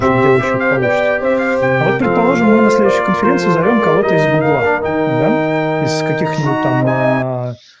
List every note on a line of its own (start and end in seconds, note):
0.00 0.40 C3
0.00 0.38 C4
0.00 0.40 G4
0.00 0.59 E5
0.38 0.80 C4
0.38 1.99 G4
0.38 0.80 C5
0.59 0.79 F5
0.81 1.21 B3
0.81 1.20 D5
0.81 1.21 G5
1.20 1.61 C4
1.20 1.81 C5
1.20 1.38 E5
1.38 1.58 F5
1.61 2.01 C3
1.61 2.01 G5
1.81 1.99 A#4
1.99 2.44 F3
1.99 2.40 C4
1.99 2.40 A4
1.99 2.81 F5
2.40 2.82 A3
2.40 4.02 F4
2.40 3.02 C5
2.82 3.22 A#3
2.82 3.23 D5
3.02 3.40 A#4
3.23 3.63 F3
3.23 3.62 C5
3.40 3.60 A4
3.62 3.80 A#3
3.62 6.44 A#4
3.62 4.02 D5
3.80 4.00 G#3
4.02 4.23 G3
4.02 4.62 D#4
4.02 4.41 D#5
4.23 4.43 D#3
4.41 4.83 A#3
4.41 4.81 F5
4.64 4.81 D4
4.81 6.42 D#3
4.81 6.42 D#4
4.81 6.24 G5
6.24 6.84 A#5
6.42 6.81 D#4
6.42 6.85 F#4
6.42 7.22 D#5
6.81 7.21 C4
6.81 7.22 D#4
6.81 7.22 G#5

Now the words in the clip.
что где вы еще это получите? А вот, предположим, мы на следующую конференцию зовем кого-то из Гугла, да, из каких-нибудь там, а,